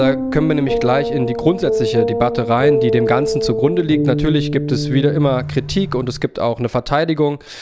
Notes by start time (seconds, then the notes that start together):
0.00 C4
0.66 A#3
1.64 A3
1.93 A#3
2.58 A3
3.90 D3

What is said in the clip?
Da können wir nämlich gleich in die grundsätzliche Debatte rein, die dem Ganzen zugrunde liegt. Natürlich gibt es wieder immer Kritik und es gibt auch eine Verteidigung.